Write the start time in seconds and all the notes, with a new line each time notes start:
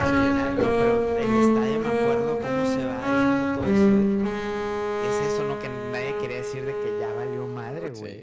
0.00 C#4
0.61 A#3
1.22 A3
1.82 A#3
2.42 C4
3.01 C#4
3.63 G3
4.24 G#3